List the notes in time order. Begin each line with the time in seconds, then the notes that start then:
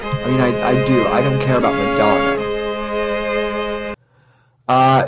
0.00 G#3 G#4 C5 D#5
1.59 C#4 C#5 F5
2.36 G#3 C5 D#5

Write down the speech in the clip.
I mean, I, I do. I don't care about Madonna. Uh,